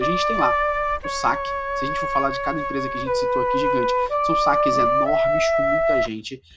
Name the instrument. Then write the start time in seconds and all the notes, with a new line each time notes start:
flute
0.00 D5
1.03 C#5
3.06 B4
4.09 D5
5.05 E5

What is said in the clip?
A gente tem lá o saque. Se a gente for falar de cada empresa que a gente citou aqui, gigante, são saques enormes com muita gente.